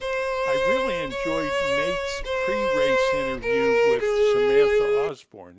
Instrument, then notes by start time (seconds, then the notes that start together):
violin
0.01 C5
1.10 C#5
2.24 C5
3.42 A#4
3.99 G#4